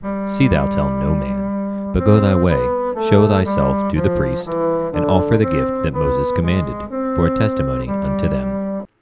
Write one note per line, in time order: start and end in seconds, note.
0.02 1.97 G3
1.97 2.46 C4
2.48 2.94 B3
2.94 3.43 A3
3.44 3.93 G3
3.94 4.44 F3
4.45 4.91 E3
4.91 5.41 D3
5.41 5.90 C4
5.92 6.41 B3
6.41 6.89 G#3
6.89 7.86 C4
7.86 8.84 G3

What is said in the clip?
See thou tell no man, but go thy way, show thyself to the priest, and offer the gift that Moses commanded, for a testimony unto them.